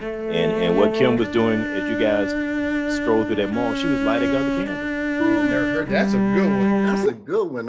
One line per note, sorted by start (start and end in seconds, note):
0.00 1.18 A3
1.19 3.52 D4
3.52 4.66 C#4
4.66 5.83 D4
5.88 7.06 G3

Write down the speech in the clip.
And and what Kim was doing as you guys strolled through that mall, she was lighting other candles. Man, never heard that's a good one. that's a good one.